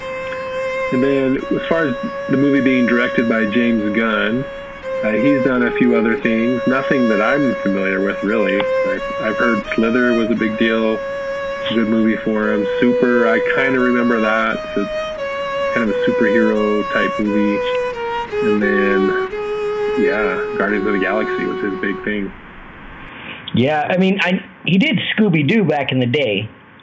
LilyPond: \new Staff \with { instrumentName = "violin" } { \time 4/4 \tempo 4 = 87 c''2 cis''2~ | cis''2. c''4 | gis'4 cis''2. | c''4 cis''4 dis''4 cis''4~ |
cis''2 b'2 | cis''4 dis''4 cis''4 b'4 | cis''4 b'4 ais'8 gis'8 fis'4 | gis'2 fis'2 | }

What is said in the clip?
And then, as far as the movie being directed by James Gunn, uh, he's done a few other things. Nothing that I'm familiar with, really. I, I've heard Slither was a big deal. Good movie for him. Super, I kind of remember that. It's kind of a superhero type movie. And then, yeah, Guardians of the Galaxy was his big thing. Yeah, I mean, I he did Scooby Doo back in the day.